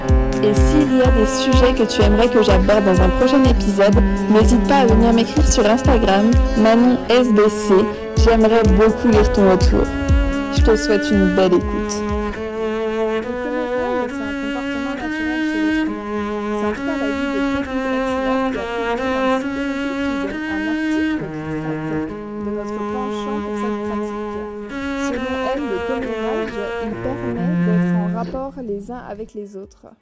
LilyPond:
\new Staff \with { instrumentName = "cello" } { \time 4/4 \tempo 4 = 68 c4 c'4 b4 c'4 | g2 c'2 | gis4 a4 b4 cis'4 | d'4 gis4 a4 b4 |
cis'4 dis'4 gis4 cis'4 | c'4 ais8 c'8 cis'4 dis'4 | dis4 gis2. | cis'8 c'8 ais8 a8 ais8 ais,8 f4 | }